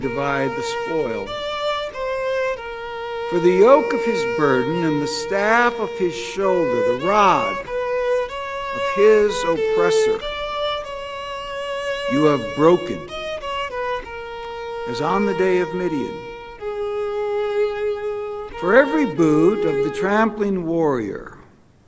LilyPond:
\new Staff \with { instrumentName = "violin" } { \time 4/4 \tempo 4 = 94 ais'2 d''4 c''4 | ais'1~ | ais'2 b'4 cis''4 | b'4 cis''4. b'8 a'4 |
d''4 cis''2.~ | cis''8 dis''8 cis''8 b'8 ais'2~ | ais'2 gis'2~ | gis'4 ais'4 gis'2 | }